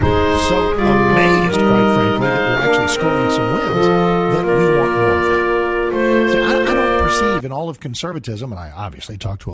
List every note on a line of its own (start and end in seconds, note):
0.00 0.75 G#3
0.00 0.72 D#4
0.00 1.45 G#4
0.00 0.75 C5
0.75 1.11 G3
0.75 1.48 F4
0.75 1.51 D5
1.11 1.48 F3
1.45 2.19 G3
1.45 2.59 D#4
1.45 2.19 A#4
1.52 2.21 D#5
2.19 2.56 G#3
2.19 2.58 C5
2.19 2.95 F5
2.60 2.94 A#3
2.60 2.98 D4
2.60 3.72 A#4
2.94 3.68 C4
2.94 3.71 D#4
2.94 4.46 D#5
3.71 4.42 F3
3.71 7.41 F4
3.71 4.43 A4
4.42 5.91 A#3
4.42 5.91 A#4
4.42 5.92 D5
5.91 6.65 A3
5.91 7.02 C5
5.91 6.66 C5
6.66 7.41 A#3
6.66 7.40 D5
7.02 7.39 A#4